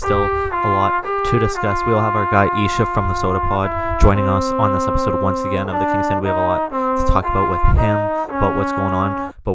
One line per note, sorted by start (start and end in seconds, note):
0.02 0.51 G4
0.51 1.03 F4
1.04 1.55 G4
1.55 3.62 F4
3.63 4.13 E4
4.13 5.68 C4
5.71 6.23 D4
6.23 6.70 D#4
6.70 7.22 C4
7.23 7.75 F4
7.76 8.28 D#4
8.29 9.31 C#4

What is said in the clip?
still a lot to discuss. We'll have our guy Isha from the Soda Pod joining us on this episode once again of the Kings Den. We have a lot to talk about with him about what's going on, but